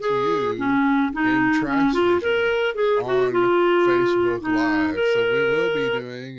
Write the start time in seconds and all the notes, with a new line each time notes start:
0.00 G#4
0.58 C#4
1.13 D#4
1.66 C#4
1.93 F4
2.21 A#4
2.75 G#4
3.05 F#4
3.31 F4
4.40 D#4
4.93 A#4